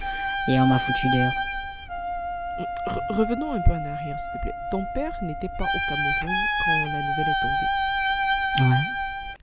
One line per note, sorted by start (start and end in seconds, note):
0.00 1.88 G5
1.88 5.59 F5
5.59 6.22 G5
6.26 6.85 G#5
6.85 9.35 G5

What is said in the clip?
Et on m'a foutu dehors. Re- revenons un peu en arrière, s'il te plaît. Ton père n'était pas au Cameroun quand la nouvelle est tombée. Ouais.